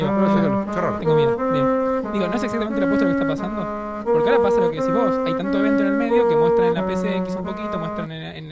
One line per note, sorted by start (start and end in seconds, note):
0.00 0.66 G3
0.66 0.99 G#3
1.04 1.36 A#3
1.36 2.02 C4
2.02 2.68 G#3
2.68 3.36 C#4
3.37 4.04 G#3
4.04 4.72 A#3
4.76 5.41 C4
5.41 6.08 C#4
6.08 6.75 A#3
6.75 7.42 F#3
7.43 8.07 G#3